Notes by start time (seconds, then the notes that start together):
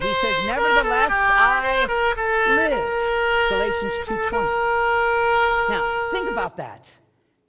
0.00 C5
0.56 A#4
0.83 A4
1.08 G4
1.62 C5
1.88 A#4
2.16 A4
2.71 A#4
4.06 A4
4.31 A#4